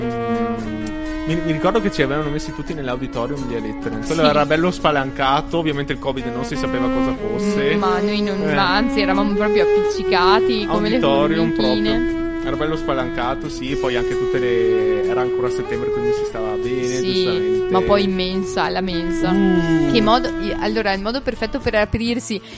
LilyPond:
\new Staff \with { instrumentName = "viola" } { \time 4/4 \tempo 4 = 92 ais4 dis'2. | cis'1~ | cis'4. ais8 c'4 gis4~ | gis4~ gis16 cis'4 gis'4 fis'8.~ |
fis'16 e'2.~ e'8.~ | e'4 fis'2. | gis'4 fis'2.~ | fis'4 e'2. | }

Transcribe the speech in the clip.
mh, mi, mi ricordo che ci avevano messi tutti nell'auditorium le lettere. Quello Sì. era bello spalancato, ovviamente il covid non si sapeva cosa fosse. Mm, Ma noi non, Eh. ma anzi eravamo proprio appiccicati come Auditorium le formichine. proprio. Era bello spalancato, sì, poi anche tutte le... Era ancora a settembre, quindi si stava bene, Sì, giustamente. ma poi in mensa, la mensa. Uh. Che modo, allora, il modo perfetto per aprirsi